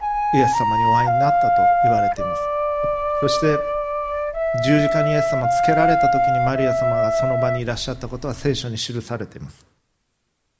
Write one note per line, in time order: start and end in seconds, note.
0.00 0.53 G#5
0.53 1.06 A#5
1.06 2.15 F5
2.16 4.33 D5
4.33 5.41 E5
5.41 6.51 F5
6.52 7.61 E5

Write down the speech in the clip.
イエス様にお会いになったと言われています。そして十字架にイエス様つけられた時にマリア様がその場にいらっしゃったことは聖書に記されています。